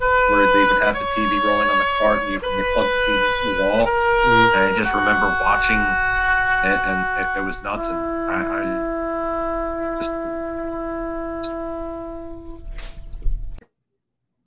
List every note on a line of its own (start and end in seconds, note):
0.00 0.93 B4
0.93 2.38 C#5
2.41 3.84 B4
3.84 4.81 A#4
4.83 7.73 F#4
7.73 12.57 E4